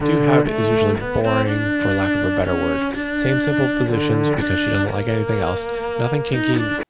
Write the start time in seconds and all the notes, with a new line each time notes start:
0.00 D3
0.45 A3
1.00 B3
1.25 C4
1.46 D4
2.44 C#4
2.94 D4
3.89 D3
4.40 D4
4.89 A#3
6.33 D#4
6.58 D4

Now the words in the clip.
do have is usually boring, for lack of a better word. Same simple positions because she doesn't like anything else. Nothing kinky